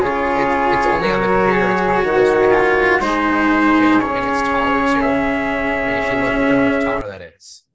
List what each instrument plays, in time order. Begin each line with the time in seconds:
0.00 bassoon C#3, cello F4, flute G#4, trumpet C#5
1.00 bassoon F#3, cello F#4, flute A#4
1.51 flute G#4
2.03 bassoon D#3, flute F#4
2.50 cello F4
3.00 bassoon G#3, cello D#4, flute G#4, trumpet C5
4.00 bassoon C#3, cello C#4, trumpet C#5
5.01 trumpet E5
6.00 bassoon C#4